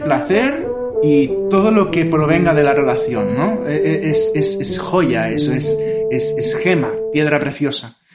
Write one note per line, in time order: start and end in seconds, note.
0.00 0.30 D4
0.31 0.62 C#4
0.64 0.93 B3
0.93 1.24 A3
1.28 1.56 G3
1.56 1.88 F#3
1.88 2.20 E3
2.20 2.51 D3
2.51 3.13 A3
3.14 3.74 B3
3.74 4.06 G3
4.09 4.35 A3
4.35 4.66 G3
4.68 4.98 F#3
4.98 5.30 E3
5.32 5.62 D3
5.62 7.49 A3